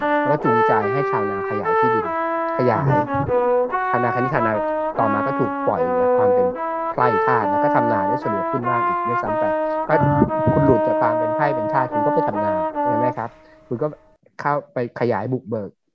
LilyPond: \new Staff \with { instrumentName = "trombone" } { \time 4/4 \tempo 4 = 146 d'4 a'4 g'2 | a'4 e'2 d'8 cis'8 | b4 fis'4. e'8 dis'4 | cis'2 b2 |
e'4 a'4 d'2 | e'4 f'4. dis'4. | d'4 dis'2.~ | dis'4 d'4 dis'4 d'4 | }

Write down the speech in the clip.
แล้วก็จูงใจให้ชาวนาขยายที่ดินขยายชาวนาคณิชาวนาต่อมาก็ถูกปล่อยจากความเป็นไพร่ทาสแล้วก็ทำนาได้สะดวกขึ้นมากอีกด้วยซ้ำไปก็อ่าฮะคุณหลุดจากความเป็นไพร่เป็นทาสคุณก็ไปทำนาใช่ไหมครับคุณก็เข้าไปขยายบุกเบิก